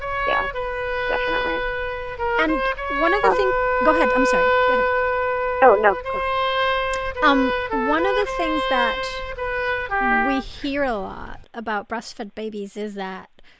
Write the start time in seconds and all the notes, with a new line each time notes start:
0.00 C#5
0.54 B4
2.18 A#4
2.47 C5
2.76 C#5
3.31 B4
6.04 C5
7.15 B4
7.69 A4
7.97 B4
8.25 C5
9.37 B4
9.89 G4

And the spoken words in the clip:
yeah, definitely. And one of the uh, things, go ahead. I'm sorry. Go ahead. Oh no, go. Um, one of the things that we hear a lot about breastfed babies is that